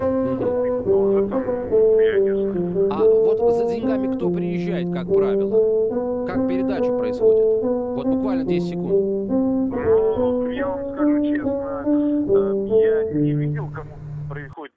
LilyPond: \new Staff \with { instrumentName = "tuba" } { \time 4/4 \tempo 4 = 142 c'4 b4 g4 c'8 b8 | a4 g4 f8 g8 a4 | ais4 c'4 f2 | g4 a4 b4 c'4 |
b4 a4 b4 c'4 | f4 g4 c'4 b16 a8. | b4 cis'4 d'4 cis'4 | d'4 g4 a4 d4 | }